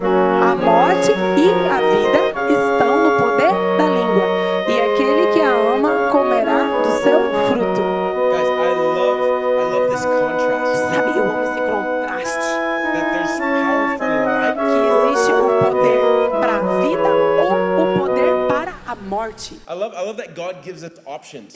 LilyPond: <<
  \new Staff \with { instrumentName = "clarinet" } { \time 4/4 \tempo 4 = 103 fis'4 cis''2 dis''4 | f''2 dis''2~ | dis''2 f''8 dis''8 cis''4~ | cis''4 dis''2.~ |
dis''4 fis''2.~ | fis''4 gis''2 a''4 | gis''8 fis''8 e''4 fis''8 e''8 dis''4 | e''8 dis''8 cis''2 dis''4 | }
  \new Staff \with { instrumentName = "saxophone" } { \time 4/4 cis'4 gis'4 ais'4. c''8 | cis''1 | c''2 cis''4 gis'4 | fis'8 gis'8 ais'4 b'2~ |
b'1~ | b'2. cis''4 | dis''4 cis''2 b'4~ | b'2 ais'4 b'4 | }
  \new Staff \with { instrumentName = "horn" } { \time 4/4 ais4 cis'4 fis'2 | gis'2 ais'2 | gis'2~ gis'8 fis'8 e'8 dis'8 | cis'4 fis'2.~ |
fis'4 dis'2.~ | dis'4 e'2. | dis'4 gis'4 fis'2 | e'8 fis'8 gis'4 fis'2 | }
  \new Staff \with { instrumentName = "bassoon" } { \time 4/4 fis4 f4 fis8 f8 dis4 | cis2 fis2 | gis2 cis4 cis'8 b8 | ais8 gis8 fis4 b2~ |
b1~ | b4 e'4 dis'4 cis'4 | c'4 cis'8 b8 ais4 b8 ais8 | gis8 fis8 e4 fis4 b,4 | }
>>